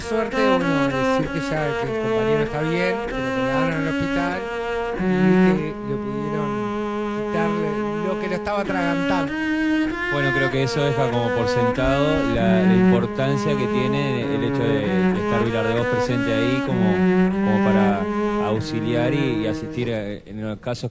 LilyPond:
\new Staff \with { instrumentName = "cello" } { \time 4/4 \tempo 4 = 97 ais8 c'8 cis'8 c'8 cis'8 ais8 a4 | ais4 c'4 cis'4 ais4 | fis4 gis2.~ | gis2 cis'4 dis'4 |
f'4 ais4 b4 cis'4 | fis4 gis2 cis4 | fis8 gis8 ais8 b8 cis'4 fis4 | g4 gis4 dis2 | }